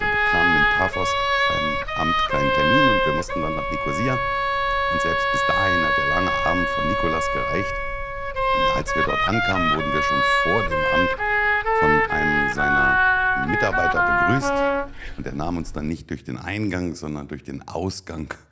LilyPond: \new Staff \with { instrumentName = "oboe" } { \time 4/4 \tempo 4 = 129 gis'2 cis''2 | dis''4 c''2 cis''4~ | cis''1~ | cis''1~ |
cis''2 c''4 cis''8 dis''8 | f''8 dis''8 cis''2 c''4 | gis'4 a'4 gis'4 fis'4~ | fis'4 gis'8 fis'8 f'4 cis'4 | }